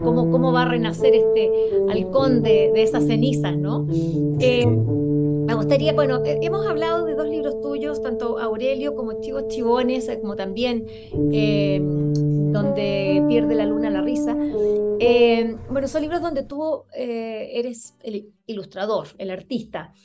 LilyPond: \new Staff \with { instrumentName = "tuba" } { \time 4/4 \tempo 4 = 124 e2 a4. g8 | fis8 d8 a4 d2 | e8 d8 cis8 a,8 d2 | a1~ |
a1~ | a2. d4~ | d2 cis'4 d'4~ | d'2 gis4 ais4 | }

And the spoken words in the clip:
cómo, cómo va a renacer este halcón de, esas cenizas, ¿no? Eh, me gustaría, bueno, hemos hablado de dos libros tuyos, tanto Aurelio como Chivos Chivones, como también Donde pierde la luna la risa. Em, bueno, son libros donde tú eh, eres el ilustrador, el artista.